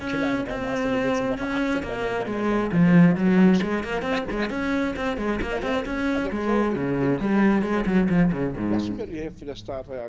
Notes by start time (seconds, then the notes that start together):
0.00 C#4
0.49 C4
1.38 C#4
1.82 A#3
2.26 G#3
2.72 F3
3.15 F#3
3.62 G#3
3.83 A#3
4.02 C4
4.30 G#3
4.49 C#4
4.96 C4
5.17 G#3
5.41 A#3
5.62 C4
5.85 C#4
6.30 G#3
6.75 C#3
7.20 G3
7.62 G#3
7.86 F#3
8.09 F3
8.32 C#3
8.57 G#2